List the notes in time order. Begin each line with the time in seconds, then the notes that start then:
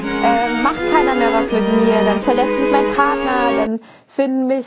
0.00 G#3 C#4 A#4 F#5
0.38 A#3 D#4
0.73 B3 F4 F5
0.80 G#4
1.12 C#4
1.47 G3 A#3 A#4 D#5
2.21 G#3 D#4 G#4 B4
2.94 A#3 C#4 C#5
3.31 G4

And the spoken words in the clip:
äh, macht keiner mehr was mit mir, dann verlässt mich mein Partner, dann finden mich,